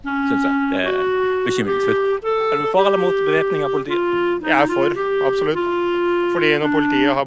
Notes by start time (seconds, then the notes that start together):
0.04 C#4
0.82 F#4
1.64 G4
2.22 A4
2.75 G4
3.87 F4
4.40 D#4
4.68 F4
4.94 G4
5.53 F4
6.60 D4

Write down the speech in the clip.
syns jeg. Det er bekymringsfullt. Er du for eller mot bevæpning av politiet? Jeg er for, absolutt. Fordi når politiet har